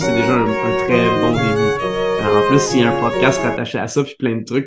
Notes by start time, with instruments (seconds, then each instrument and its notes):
0.00 tuba F#3, horn C#4, flute A#4, violin F#5
0.46 horn F#4, violin C#5
0.88 tuba F3, flute C5, violin D#5
1.10 tuba D#3
1.33 tuba C#3, horn G#4, flute C#5, violin F5
1.56 violin F#5
1.78 tuba F#3, horn A#4, violin D#5
2.23 tuba G#3, horn G#4, flute C5
2.49 horn F#4
2.66 tuba C#3, horn F4, flute G#4, violin C#5
3.11 tuba F#3, horn F#4, flute A#4
3.35 horn E4, flute G#4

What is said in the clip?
c'est déjà un, très bon début. Euh, en plus, s'il y a un podcast rattaché à ça, puis plein de trucs,